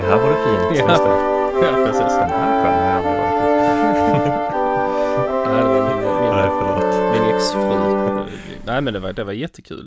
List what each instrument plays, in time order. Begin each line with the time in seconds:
0.00 bassoon A3, trombone E4, violin A4, flute C5
0.75 bassoon B3, trombone D4, violin G4, flute D5
1.52 trombone C4, bassoon C4, flute E5
1.91 trombone D4, flute F5
2.25 bassoon C#4, trombone E4, violin A4, flute G5
3.02 trombone D4, bassoon D4, flute F5
4.51 bassoon B3, violin G4, flute G5
4.90 flute D5
5.26 bassoon C4, trombone C4, flute E5
6.01 bassoon B3, trombone D4, flute D5
6.74 bassoon F#3, violin A4, flute C5
7.51 bassoon G3, violin G4, flute B4